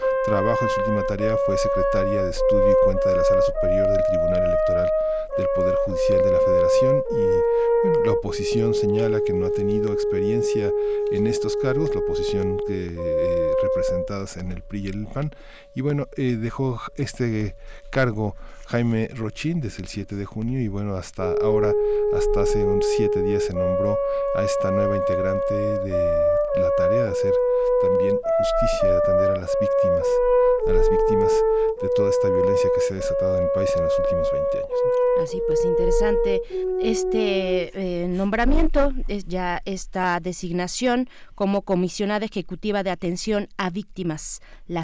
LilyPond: \new Staff \with { instrumentName = "horn" } { \time 4/4 \tempo 4 = 51 c''4 cis''4 c''8 cis''8 dis''4~ | dis''8 cis''8 c''4 ais'4 gis'4~ | gis'2. c''4 | cis''1~ |
cis''2 gis'2 | cis''2 d''8 cis''8 b'4 | e''8 d''8 cis''8 b'8 a'4 b'4 | cis''4. b'8 ais'4 fis'4 | }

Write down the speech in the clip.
trabajo en su última tarea fue secretaria de estudios y cuenta de la Sala Superior del Tribunal Electoral del Poder Judicial de la Federación y bueno, la oposición señala que no ha tenido experiencia en estos cargos, la oposición que eh, representadas en el PRI y el PAN y bueno, eh, dejó este cargo Jaime Rochín desde el 7 de junio y bueno, hasta ahora, hasta hace unos siete días se nombró a esta nueva integrante de la tarea de hacer también justicia, de atender a las víctimas a las víctimas de toda esta violencia que se ha desatado en el país en los últimos 20 años. Así pues, interesante este eh, nombramiento, es ya esta designación como comisionada ejecutiva de atención a víctimas, la